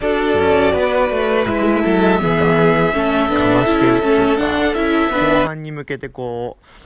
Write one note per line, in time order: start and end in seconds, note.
0.00 0.38 D4
0.00 1.47 F#4
0.00 0.73 A4
0.00 1.45 D5
0.38 0.73 C#4
0.73 1.10 B3
0.73 1.82 B4
1.10 1.46 A3
1.45 1.83 G#3
1.45 2.18 E4
1.45 4.37 E5
1.84 2.20 F#3
1.84 2.20 A4
2.18 2.93 E3
2.18 2.92 B3
2.18 2.94 G#4
2.93 3.29 A3
2.93 3.29 C#4
2.93 5.11 A4
3.29 3.65 B3
3.29 3.65 D4
3.65 4.02 C#4
3.65 4.02 E4
4.02 4.38 A3
4.02 4.37 C#4
4.37 4.73 D4
4.37 4.75 D4
4.37 4.74 F#5
4.74 5.09 C#4
4.74 5.12 E4
4.74 5.47 E5
5.09 5.45 B3
5.09 5.47 D4
5.09 5.47 B4